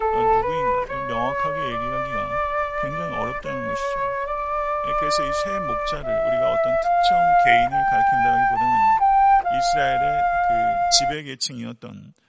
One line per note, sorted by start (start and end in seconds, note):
0.00 0.42 A4
0.42 0.85 B4
0.88 1.70 C#5
1.70 3.42 D5
3.44 4.26 C#5
4.26 5.97 D5
6.02 6.83 E5
6.83 7.69 F5
7.71 8.55 G5
8.55 8.98 A5
8.99 9.42 G5
9.43 11.13 F5